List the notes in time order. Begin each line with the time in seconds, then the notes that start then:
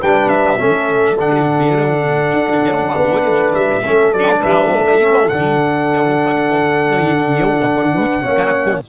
0.00 G3 D4 B4 G5
0.28 E5
0.57 A3 C#4 A4
1.18 D3 D4 F#5
2.33 D4
2.63 C#4
2.94 B3 B4
3.24 A3
3.54 G3 E5
3.83 A3 C#4 A4
4.13 F#3 D4 D5
4.39 G3 B4 E5
4.72 A3 A4
5.00 C#4
5.28 D3 D4 F#5
7.06 D4
7.94 B4
8.22 A#3 C#4 C#5